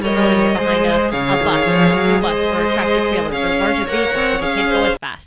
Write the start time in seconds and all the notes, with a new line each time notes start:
0.00 G3 A#4 C#5 D#5
0.56 G#3 G#4 C5
1.10 C#3 C#5 F5
1.42 D#3
1.66 F3
1.93 F#3
2.20 G#3 C5 D#5
3.31 C#4 C#5 F5
3.86 A#3 A#4 F#5
4.14 C4
4.39 C#4 G#4 F5
4.68 C5